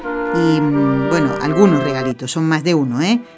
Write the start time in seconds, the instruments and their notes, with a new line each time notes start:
0.00 bassoon A#3, clarinet D4, oboe F4, flute A#4
0.70 bassoon G3, clarinet G4, oboe A#4, flute D5
1.41 bassoon C4, oboe C5, flute E5